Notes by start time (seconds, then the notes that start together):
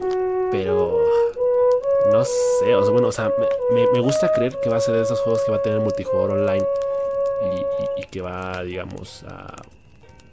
0.00 F#4
0.65 G#4
0.89 A#4
1.36 B4
1.81 C#5
2.24 B4
3.15 C#5
3.58 B4
4.03 D#5
4.50 C#5
6.05 C5
6.26 C#5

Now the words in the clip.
Pero no sé. O sea, bueno, o sea, me, gusta creer que va a ser de esos juegos que va a tener multijugador online. Y, y que va, digamos, a